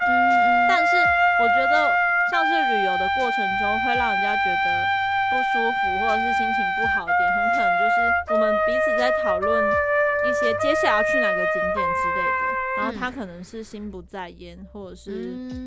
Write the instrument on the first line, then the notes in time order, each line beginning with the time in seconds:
trumpet
0.00 F5
2.32 G5
7.06 F5
8.27 D#5
9.41 D5
10.59 D#5
11.76 C5